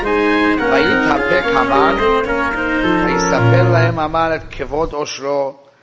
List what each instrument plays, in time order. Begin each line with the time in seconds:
0.00 tuba G#3, cello D#4, trumpet C5, oboe G#5
0.56 tuba A#3, cello C#4, trumpet A#4, oboe F#5
0.88 tuba C4, cello D#4
1.15 tuba C#4, cello F4, trumpet G#4, oboe F5
1.42 tuba A#3, cello C#4, trumpet C#5
1.67 tuba G3, trumpet A#4, oboe D#5
1.98 tuba A3, cello C4, trumpet C5
2.24 tuba A#3, cello C#4, trumpet A#4, oboe C#5
2.54 cello D#4, oboe C5
2.82 tuba F3, trumpet A4
3.07 cello C#4, oboe A#4
3.36 tuba A#2, trumpet F4